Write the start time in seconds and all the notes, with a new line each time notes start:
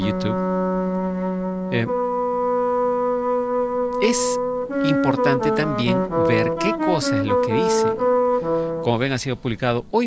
0.00 F#3
1.84 B3
4.69 C#4
5.15 B3
5.38 A3
5.60 G#3
5.85 F#3
6.09 E3
6.55 E4
6.78 D#4
7.00 C#4
7.26 B3
7.48 A3
7.97 B3
8.41 E3